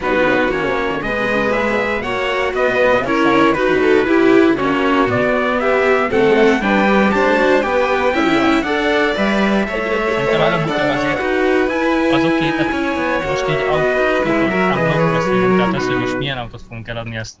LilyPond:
<<
  \new Staff \with { instrumentName = "trumpet" } { \time 4/4 \tempo 4 = 118 b'4 cis''4 dis''4 e''4 | fis''4 dis''4 cis''4 b'4~ | b'4 cis''4 d''4 e''4 | fis''4 g''4 a''4 g''4~ |
g''4 fis''4 e''2~ | e''4 fis''2 gis''4~ | gis''2 fis''8 e''8 dis''4 | e''4 dis''8 cis''4. b'4 | }
  \new Staff \with { instrumentName = "violin" } { \time 4/4 fis'2 b'2 | cis''4 b'4 ais'4 b'8 a'8 | g'4 fis'2 g'4 | a'4 b'4 c''4 b'4 |
e''4 d''2 cis''4~ | cis''4 d''8 cis''8 b'2~ | b'4 cis''2 b'4~ | b'8 ais'8 b'4. ais'8 fis'4 | }
  \new Staff \with { instrumentName = "viola" } { \time 4/4 dis'4 cis'4 gis'2 | fis'2 e'4 fis'4 | e'4 cis'4 b2 | c'4 d'8 g'4 fis'8 g'4 |
e'4 a'4 b'4 a'4~ | a'2 fis'4 e'4~ | e'2 fis'2 | e'8 fis'8 gis'4 fis'8. e'16 dis'4 | }
  \new Staff \with { instrumentName = "cello" } { \time 4/4 b4 ais4 gis2 | ais4 b4 cis'4 dis'4 | e'4 ais4 b2 | a4 g4 d'4 b4 |
cis'4 d'4 g4 a4~ | a4 d'4 dis'4 e'4~ | e'8 dis'8 cis'8 b8 ais4 b8 dis'8 | gis8 fis8 e4 fis4 b,4 | }
>>